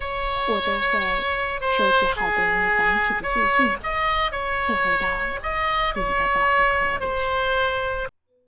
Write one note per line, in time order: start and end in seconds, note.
0.00 1.61 C#5
1.61 2.15 C5
2.15 3.23 G#4
3.23 3.77 C#5
3.83 4.31 D#5
4.31 5.39 C#5
5.43 5.94 D#5
5.94 7.00 C#5
7.00 8.08 C5